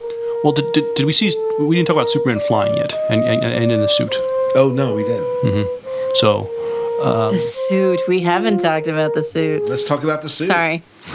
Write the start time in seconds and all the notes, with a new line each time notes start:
0.00 A#4
1.19 A4
1.72 A#4
2.33 D5
2.91 D#5
3.51 D5
4.07 C5
4.66 B4
5.83 C5
6.40 A#4
7.54 C5
8.15 F4
8.74 A#4
9.34 G#4